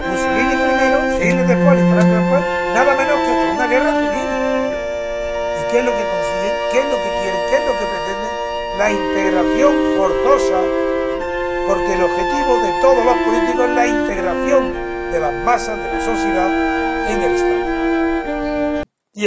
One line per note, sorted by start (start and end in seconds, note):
0.00 1.21 C4
0.00 1.20 E4
0.00 3.53 C5
0.00 1.18 G5
1.20 2.38 F3
1.20 8.84 F4
1.20 5.31 A5
2.38 2.97 F4
2.97 3.55 E4
3.54 4.12 D4
3.54 8.83 D5
4.12 4.71 C4
4.74 8.85 A#3
5.33 11.19 A#5
8.84 10.01 D#4
8.84 11.18 G4
8.84 13.54 C5
10.01 11.19 E4
11.18 15.89 F4
11.18 12.96 F4
11.18 14.72 A5
12.96 13.54 E4
13.54 14.13 D4
13.54 18.83 D5
14.15 14.71 C4
14.71 18.83 A#3
14.71 18.83 G5
15.90 17.07 E4
17.10 17.64 F4
17.64 18.23 E4
18.25 18.83 D4